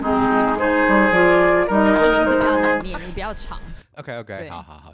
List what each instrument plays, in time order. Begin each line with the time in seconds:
0.00 bassoon G#3, clarinet C4, oboe D#4, flute G#4
0.55 clarinet D#4, oboe G#4, flute C5
0.88 bassoon G3
1.10 bassoon F3, clarinet F4, flute D5
1.67 bassoon G3, clarinet D#4, oboe A#4, flute D#5
1.97 bassoon D#3
2.25 bassoon G#3, flute C5
2.54 oboe G#4